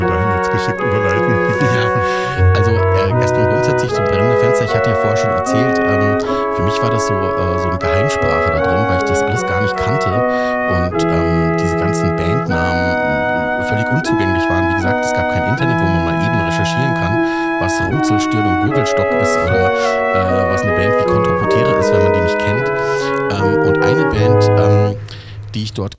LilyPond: <<
  \new Staff \with { instrumentName = "trumpet" } { \time 4/4 \tempo 4 = 77 cis''1 | b'4 e''2 dis''4 | cis''2 e''4 fis''4~ | fis''8 e''8 dis''4 e''2 |
fis''2 gis''4 fis''4 | gis''2. fis''4 | e''4 fis''8 e''8 dis''4 cis''4 | b'2 ais'4 gis'4 | }
  \new Staff \with { instrumentName = "horn" } { \time 4/4 ais'4 b'2 ais'4 | fis'4 b'4 cis''4 gis'4~ | gis'2 cis''2 | b'8 ais'8 b'2.~ |
b'1~ | b'1 | cis''2~ cis''8 b'4 ais'8~ | ais'8 gis'4. g'4 dis'4 | }
  \new Staff \with { instrumentName = "trombone" } { \time 4/4 fis'4 gis'4 fis'4. e'8 | dis'4 gis'4 fis'2 | e'2 gis'4 cis'4 | fis'2 gis'2 |
dis'2 e'4 dis'4 | e'2. fis'4 | gis'4 fis'4. gis'4 dis'8~ | dis'4 e'8 cis'8 ais8 b16 cis'16 b4 | }
  \new Staff \with { instrumentName = "tuba" } { \time 4/4 fis4. f8 fis4 fis,4 | b,4 gis4 ais4 c'4 | cis'2~ cis'8 b8 ais8 gis8 | fis4 b4 e2 |
b2 e'4 b4 | e2 e'4 dis'4 | cis'8 b8 ais4 b4 f8 g8 | gis4 cis4 dis4 gis,4 | }
>>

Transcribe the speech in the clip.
wir dahin jetzt geschickt überleiten. Ja, also äh, erstmal grundsätzlich zum brennenden Fenster. Ich hatte ja vorher schon erzählt, ähm, für mich war das so, äh, so eine Geheimsprache da drin, weil ich das alles gar nicht kannte und ähm, diese ganzen Bandnamen äh, völlig unzugänglich waren. Wie gesagt, es gab kein Internet, wo man mal eben recherchieren kann, was Runzelstirn und Gurgelstock ist oder äh, was eine Band wie Kontropotere ist, wenn man die nicht kennt. Ähm, und eine Band, ähm, die ich dort